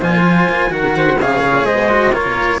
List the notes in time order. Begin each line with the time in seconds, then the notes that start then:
0.00 F3 F4 C5 G#5
0.49 A#3
0.70 D#3 F#4 A#4 F#5
0.96 C5
1.20 C#3 G#4 C#5 F5
1.64 G#3 C5 D#5
1.89 F#4
2.12 A#3 F4 A#4 C#5